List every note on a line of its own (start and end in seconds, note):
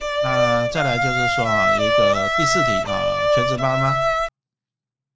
0.00 0.72 D5
0.75 1.45 F5
1.45 1.78 E5
1.78 2.13 D5
2.13 2.84 E5
2.86 3.57 D5
3.58 4.29 E5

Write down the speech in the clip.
那再来就是说哈，一个第四题啊，全职妈妈，